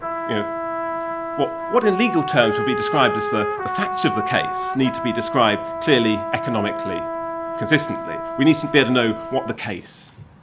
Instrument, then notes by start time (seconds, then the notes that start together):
trombone
0.01 E4
1.81 F#4
2.41 G#4
3.58 F#4
4.81 E4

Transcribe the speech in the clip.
you know, what, what in legal terms would be described as the, the facts of the case need to be described clearly, economically, consistently. We need to be able to know what the case